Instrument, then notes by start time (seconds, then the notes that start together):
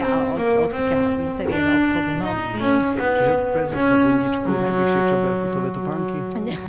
double bass
0.00 C4
0.37 A#3
0.72 C4
1.52 D4
2.23 D#4
2.60 C#4
2.98 B3
3.73 C#4
4.45 F#3